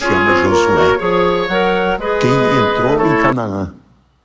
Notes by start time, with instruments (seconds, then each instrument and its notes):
0.00 bassoon C#4, clarinet F4, oboe G#4, flute C#5
0.25 bassoon C4
0.49 bassoon A#3, oboe A#4
0.72 clarinet F#4
0.98 bassoon F3, clarinet G#4, oboe C#5
1.48 bassoon F#3, clarinet A#4, flute F#5
1.98 bassoon G#3, clarinet G#4, oboe B4, flute D#5
2.85 bassoon A3
2.97 clarinet E4, oboe A4, flute C#5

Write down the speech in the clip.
chama Josué quem entrou em Canaã,